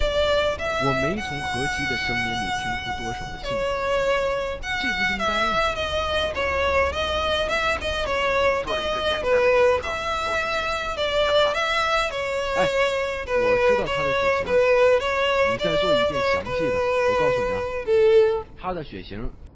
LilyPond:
\new Staff \with { instrumentName = "violin" } { \time 4/4 \tempo 4 = 104 d''4 e''4 fis''2~ | fis''2 cis''2 | fis''4 e''4 dis''4 cis''4 | dis''4 e''8 dis''8 cis''4 dis''4 |
b'4 e''2 d''4 | e''4 cis''2 b'4 | cis''4 b'4 cis''4 d''4 | cis''8 b'2~ b'8 a'4 | }